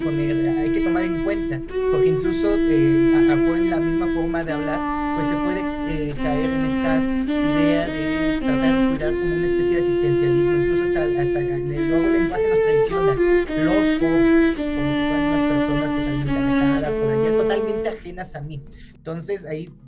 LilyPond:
\new Staff \with { instrumentName = "viola" } { \time 4/4 \tempo 4 = 107 e'2. fis'4 | e'1 | d'2. c'4~ | c'4 d'4 dis'4 c'4 |
f'1~ | f'4 e'4 a'4 g'8 f'8 | dis'4 e'4 d'2~ | d'4 cis'4 a2 | }